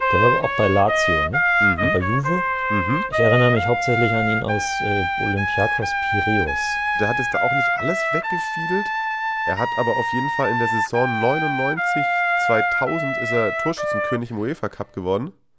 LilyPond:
\new Staff \with { instrumentName = "trumpet" } { \time 4/4 \tempo 4 = 135 c''4 cis''4 dis''4 f''4 | dis''8 cis''8 c''2 dis''4 | f''2 g''2 | gis''4 g''4. gis''4.~ |
gis''8 f''4 e''4 a''4.~ | a''4. ais''2 a''8~ | a''8 g''2 f''4.~ | f''4 e''2 d''4 | }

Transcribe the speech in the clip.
Der war aber auch bei Lazio, ne? Und bei Juve. Ich erinnere mich hauptsächlich an ihn aus äh, Olympiakos Piräus. Der hat jetzt da auch nicht alles weggefiedelt. Er hat aber auf jeden Fall in der Saison 99, 2000 ist er Torschützenkönig im UEFA Cup geworden.